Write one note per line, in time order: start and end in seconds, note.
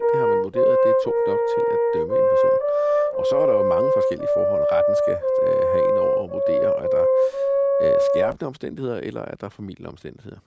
0.00 0.50 A#4
0.54 1.04 C5
1.04 2.08 A#4
2.08 2.60 C5
2.60 3.12 D5
3.13 4.17 C5
4.19 5.21 D5
5.21 6.25 C5
6.28 6.80 C#5
6.81 7.30 C5
7.30 8.32 C#5